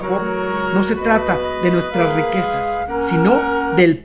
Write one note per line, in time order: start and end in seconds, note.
0.00 0.95 F#3
0.00 1.91 F#4
0.00 0.95 A#4
0.00 0.95 C#5
0.95 1.91 B3
0.95 2.86 B4
0.95 1.91 D#5
1.91 2.37 A#3
1.91 2.87 G#4
1.91 2.86 F5
2.37 2.84 G#3
2.86 3.82 A#3
2.86 3.82 C#4
2.86 3.82 A#4
2.86 3.82 F#5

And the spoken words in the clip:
Job. No se trata de nuestras riquezas, sino del